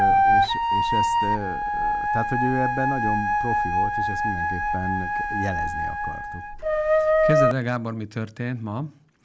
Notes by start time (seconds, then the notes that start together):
0.00 G5
0.47 A#5
1.36 G#5
6.62 D#5